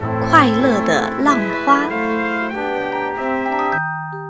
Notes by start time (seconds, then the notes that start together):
0.00 A2 C4 E4 A4
0.62 A3
1.24 G#3 E4 B4 E5
1.89 A3 C5 F5
2.49 B3 D4 G4 G5
3.16 C4 E5
3.47 D4